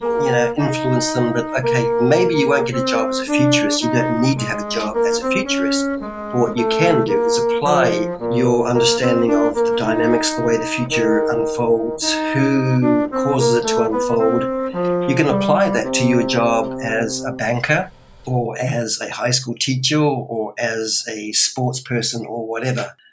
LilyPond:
\new Staff \with { instrumentName = "bassoon" } { \time 4/4 \tempo 4 = 110 ais4 dis'2 ais4~ | ais4 c'4 d'4 dis'4 | gis4 ais8 c'8 cis'4 gis4 | a4 ais4 f4 ais,4 |
ais8 c'8 d'8 ais8 dis'2 | dis2 dis'4. d'8 | c'8 ais8 a8 b8 c'4 f4 | g4 c2. | }